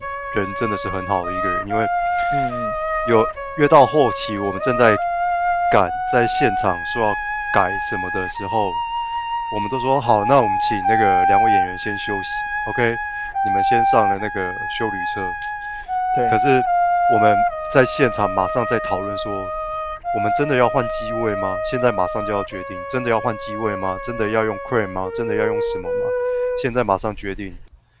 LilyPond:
\new Staff \with { instrumentName = "flute" } { \time 4/4 \tempo 4 = 72 cis''4. dis''8 f''4 dis''4 | cis''4. dis''8 f''4 fis''4 | gis''2 ais''2 | gis''4 g''4 gis''2 |
g''4 gis''2 fis''4 | f''4 dis''2. | f''8 dis''2~ dis''8 cis''4~ | cis''2 ais'4 b'4 | }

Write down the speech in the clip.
人真的是很好的一个人，因为嗯有。越到后期，我们正在赶在现场说要改什么的时候，我们都说好，那我们请那个两位演员先休息，OK？你们先上了那个修旅车。对。可是我们在现场马上在讨论说，我们真的要换机位吗？现在马上就要决定，真的要换机位吗？真的要用 crane 吗？真的要用什么吗？现在马上决定。